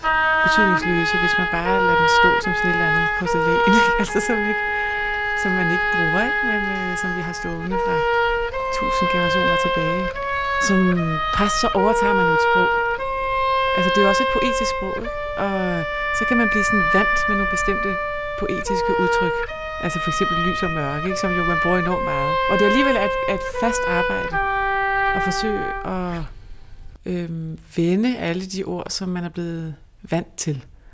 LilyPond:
\new Staff \with { instrumentName = "oboe" } { \time 4/4 \tempo 4 = 74 dis'4 gis'4 ais'4 gis'4 | ais'4 gis'2.~ | gis'4. ais'4 c''4.~ | c''8 cis''4 dis''4 ais'4. |
c''2~ c''8 d''4.~ | d''2. ais'4 | dis''2 d''4 c''4~ | c''4 b'4 g'2 | }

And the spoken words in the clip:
betydningsløse, hvis man bare lader dem stå som sådan et eller andet porcelæn, ikke? Altså som, ikke, som man ikke bruger, ikke? Men øh, som vi har stående fra tusind generationer tilbage. Som præst, så overtager man jo et sprog. Altså det er jo også et poetisk sprog, ikke? Og så kan man blive sådan vant med nogle bestemte poetiske udtryk. Altså for eksempel lys og mørke, ikke? som jo man bruger enormt meget. Og det er alligevel et, et fast arbejde at forsøge at øhm, vende alle de ord, som man er blevet vant til.